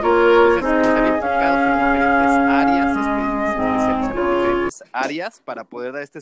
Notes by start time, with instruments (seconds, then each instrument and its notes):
0.00 bassoon A#3, clarinet F4, oboe A#4, flute C#5
0.59 bassoon C4, clarinet D#4, oboe G#4, flute D#5
1.19 clarinet C#4, bassoon C#4, flute F5
1.77 bassoon C#3
2.94 bassoon G#3, flute D#5
3.54 bassoon G#2, clarinet C4
4.01 flute C#5
4.13 bassoon C#3, clarinet F4